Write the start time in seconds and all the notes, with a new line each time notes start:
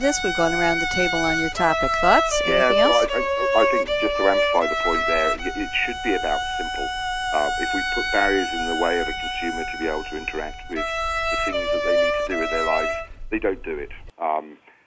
0.00 F#5
1.56 E5
2.30 D5
3.08 C#5
3.87 D5
4.60 E5
5.38 F#5
10.75 E5
11.52 D5
12.30 E5